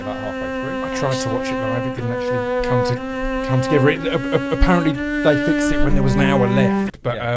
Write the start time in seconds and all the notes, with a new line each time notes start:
0.00 C4
1.99 B3
2.96 C4
3.97 C#4
4.94 D4
5.89 G3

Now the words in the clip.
About halfway through. I tried to watch it live. It didn't actually come to come together. It, a- a- apparently, they fixed it when there was an hour left, but Yeah.